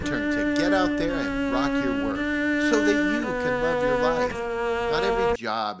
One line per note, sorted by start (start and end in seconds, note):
0.02 1.09 D4
1.09 2.15 C#4
2.15 3.22 D4
3.22 4.30 B3
4.31 5.36 A#3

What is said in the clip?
turn to get out there and rock your work so that you can love your life. Not every job